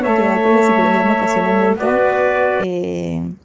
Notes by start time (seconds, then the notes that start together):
0.00 A3 A4 C#5 E5
1.76 B3 F#4 B4 D5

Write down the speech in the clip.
lo que va con la psicología me apasiona un montón. Eh,